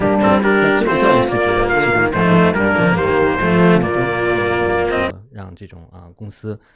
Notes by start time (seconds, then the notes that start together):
0.00 G3 A#3 D4 G4
0.20 C4 A4
0.41 D4 G4 A#4
0.85 A3 C4 F4 C5
1.27 A#3 D5
1.68 D3 F5
1.94 D#3
2.12 F3 A3 D#4 C5
2.53 G3 A#3 D4 A#4
2.77 F3
2.94 D#3 G4 C5
3.39 F3 A3 F4
3.81 A#2 A#3 D5
4.66 A#3
4.90 C4 D#5